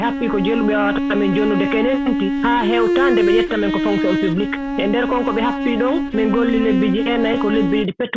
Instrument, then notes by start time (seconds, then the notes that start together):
viola
0.00 C#4
2.60 F4
3.48 D#4
4.36 C#4
6.13 C4
6.96 C#4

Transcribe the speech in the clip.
happii ko jelu ɓe wawata men jonnude kenenti haa heewtaande ɓe ƴetta men ko fonction publique. E ndeer kon ko ɓe happii ɗon min golli lebbi jeenayi ko lebbi ɗiɗi pet